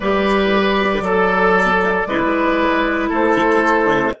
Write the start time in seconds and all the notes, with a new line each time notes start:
0.00 G3 G4 B4 D5
1.01 F#3 A4
2.06 G#3 E4 B4
3.09 A3 A4 C5